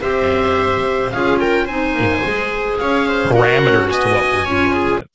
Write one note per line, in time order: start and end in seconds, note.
0.00 1.12 C4
0.00 1.11 G4
0.00 1.12 C5
0.00 1.11 E5
1.11 1.67 C#4
1.11 1.68 F4
1.11 1.40 G#4
1.11 1.38 F5
1.39 1.65 A#4
1.39 1.67 G5
1.65 1.93 C4
1.65 2.24 D#4
1.65 2.76 C5
1.65 2.78 G#5
1.93 2.21 A#3
2.24 2.80 G#3
2.24 3.34 G#4
2.78 3.34 C#4
2.78 3.08 C#5
2.78 3.34 F5
3.08 3.33 C5
3.33 3.62 D#4
3.33 4.45 F#4
3.33 3.88 A#4
3.33 3.89 F#5
3.62 3.89 C#4
3.89 4.44 B3
3.89 4.45 D#5
3.89 5.00 G#5
4.44 5.00 C#4
4.44 5.01 F4
4.44 4.72 C#5
4.73 5.00 G#4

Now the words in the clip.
and uh, you know parameters to what we're dealing with